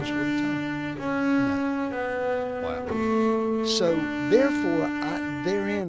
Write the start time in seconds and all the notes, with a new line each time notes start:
0.00 D4
0.97 C#4
1.91 B3
2.89 A3
3.88 D4